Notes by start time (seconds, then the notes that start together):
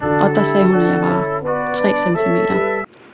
0.00 D3 D4 F#4 A4
0.34 E4 G4
0.71 D4 F#4 A4
1.06 C#4 E4
1.41 B3 F#4 B4 D5
1.80 D4
2.13 A3 A4 C#5 E5
2.49 G3 B4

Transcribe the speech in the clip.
og der sagde hun, at jeg var 3 cm.